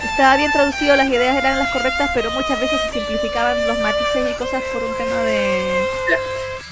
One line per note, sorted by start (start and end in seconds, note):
0.00 0.72 A5
0.72 1.08 G5
1.12 2.17 F5
2.17 2.90 D#5
2.92 4.38 D5
4.41 6.60 C5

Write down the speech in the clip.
Estaba bien traducido, las ideas eran las correctas, pero muchas veces se simplificaban los matices y cosas por un tema de,